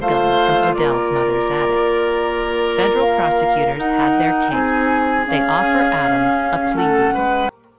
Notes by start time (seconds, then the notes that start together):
0.00 A3 F4 C5 F5
0.73 A#3 A#4 D5
2.99 F5
3.76 D#4 F#5
4.50 C4 G#4 G#5
5.25 C#4 F5
6.74 A3 A4 F#5
7.14 G#3 B4